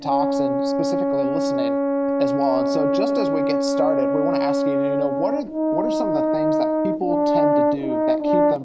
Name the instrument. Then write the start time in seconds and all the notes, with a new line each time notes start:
horn
0.00 C#4
5.46 D#4
7.00 D4
7.80 D#4
8.19 D4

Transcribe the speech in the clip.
talks and specifically listening as well. And so, just as we get started, we want to ask you, you know, what are what are some of the things that people tend to do that keep them